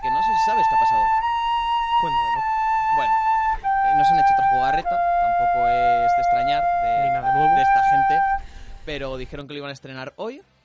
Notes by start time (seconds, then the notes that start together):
0.00 A5
1.21 A#5
2.36 A5
3.62 G5
4.83 F5
7.21 G5